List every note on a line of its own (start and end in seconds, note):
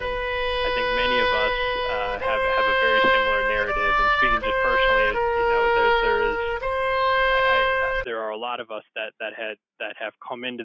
0.00 2.18 B4
2.21 3.67 C5
3.67 4.40 D5
4.41 5.13 C5
5.13 6.60 A#4
6.61 8.04 C5